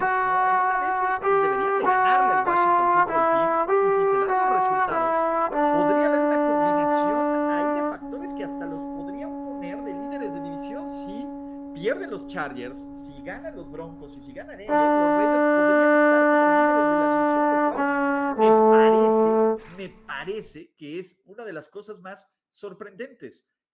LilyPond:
\new Staff \with { instrumentName = "trombone" } { \time 4/4 \tempo 4 = 98 fis'2 g'4 fis'4 | f'4 e'4 g'4 fis'4 | e'4 d'2.~ | d'4 cis'2.~ |
cis'1~ | cis'1 | d'1~ | d'4 cis'4 a2 | }